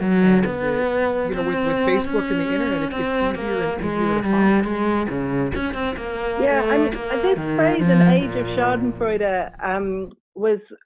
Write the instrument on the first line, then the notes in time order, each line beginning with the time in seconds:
cello
0.00 F#3
0.45 B3
1.34 C4
2.05 C#4
2.91 C4
3.34 A#3
3.82 G#3
4.23 G3
4.63 G#3
5.09 C#3
5.54 C#4
5.74 C4
5.96 A#3
6.49 A3
6.94 A#3
7.36 D#3
7.79 F3
8.19 A#2